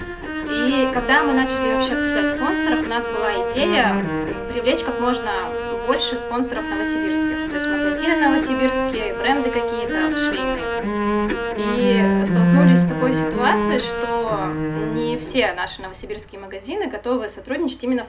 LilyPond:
\new Staff \with { instrumentName = "cello" } { \time 4/4 \tempo 4 = 126 f'8 dis'8 d'8 c'8 ais4 c'4 | d'4 dis'4 ais4. gis8 | g8 dis8 ais2.~ | ais4.~ ais16 dis'2 d'16~ |
d'8. dis'4 c'4 ais4~ ais16~ | ais8. dis'8 d'8 c'8 ais8 gis4 ais16~ | ais16 gis8 g4 f4~ f16 dis4 | gis4 ais4 dis2 | }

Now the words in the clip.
И когда мы начали вообще обсуждать спонсоров, у нас была идея привлечь как можно больше спонсоров новосибирских, то есть магазины новосибирские, бренды какие-то швейные. И столкнулись с такой ситуацией, что не все наши новосибирские магазины готовы сотрудничать именно в